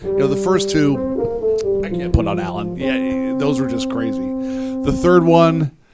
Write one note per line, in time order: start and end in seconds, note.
0.03 0.94 G3
0.94 1.17 C4
1.18 1.40 A#3
1.40 1.63 A3
1.63 1.86 G3
1.90 2.11 F3
2.11 2.32 E3
2.32 2.78 F3
2.80 5.61 C4